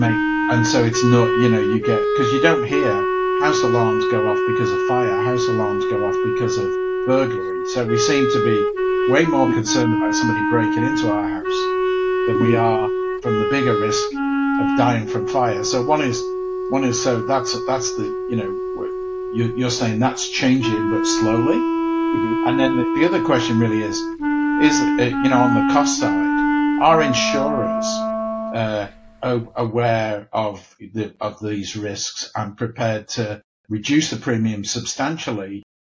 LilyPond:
\new Staff \with { instrumentName = "clarinet" } { \time 4/4 \tempo 4 = 67 dis'4 fis'4 gis'4 fis'4~ | fis'1~ | fis'8. gis'4 fis'8 e'8 dis'4~ dis'16~ | dis'8. fis'2 gis'4 cis'16~ |
cis'8. fis'2.~ fis'16~ | fis'2. e'4~ | e'2. d'4 | cis'4 d'4 a2 | }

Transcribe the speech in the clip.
make and so it's not you know you get because you don't hear house alarms go off because of fire, house alarms go off because of burglary. So we seem to be way more mm-hmm. concerned about somebody breaking into our house than we mm-hmm. are from the bigger risk of dying from fire. So one is one is so that's that's the you know you, are saying that's changing but slowly, mm-hmm. and then the, the, other question really is is uh, you know on the cost side are insurers uh, aware of the of these risks and prepared to reduce the premium substantially